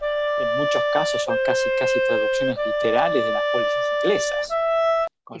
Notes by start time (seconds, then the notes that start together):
0.00 D5
1.26 C5
2.55 D5
4.48 E5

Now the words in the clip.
en muchos casos son casi, casi traducciones literales de las pólizas inglesas. Con